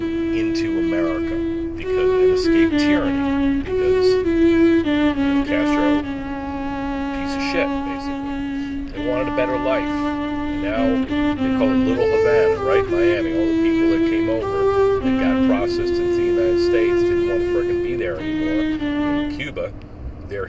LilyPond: \new Staff \with { instrumentName = "viola" } { \time 4/4 \tempo 4 = 99 e'2. fis'4 | e'8 d'8 cis'4 fis'4 e'4 | d'8 cis'8 d'4 cis'2~ | cis'2~ cis'8. d'4~ d'16~ |
d'4.~ d'16 c'8 d'8 c'4 a'16~ | a'8. g'8 f'8 e'2 g'16~ | g'8. c'4 f'2~ f'16~ | f'2 dis'4 d'4 | }